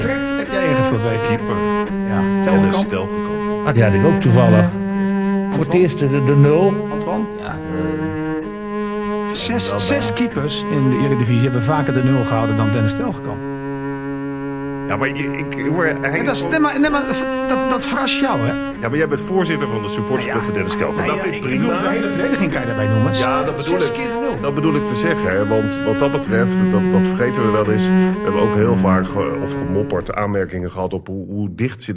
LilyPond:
\new Staff \with { instrumentName = "cello" } { \time 4/4 \tempo 4 = 64 cis'8 c'8 ais8 gis8 g4 gis4 | g8 f8 g4 gis2 | dis4 gis4 ais4 gis4 | cis'2 cis2~ |
cis2 c'4 cis'4 | gis2. cis'4 | c'4 ais4 gis4 cis'4 | fis4 gis8 fis8 gis8 fis,8 cis4 | }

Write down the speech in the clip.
direct heb jij ingevuld, weet ik. Keeper. Ja. Telgekamp, Telgekamp. ja. Ah, die had ik ook toevallig. Voor het eerst de, de nul. Antoine. Ja, de, Zes, zes keepers in de Eredivisie hebben vaker de nul gehouden dan Dennis Telgekamp. Ja, maar, ik, maar, hij Ja, dat, is, nee, maar, nee, maar dat, dat verrast jou, hè? ja, maar jij bent voorzitter van de supportersclub Nou ja. van Dennis Kelger. Nou dat ja, vind ik ik prima. bedoel, de hele verdediging kan je daarbij noemen. Ja, dat bedoel Zes ik. keer de nul. Dat bedoel ik te zeggen, hè? want wat dat betreft, dat, dat vergeten we wel eens. We hebben ook heel vaak ge- of gemopperd aanmerkingen gehad op hoe, hoe dicht zit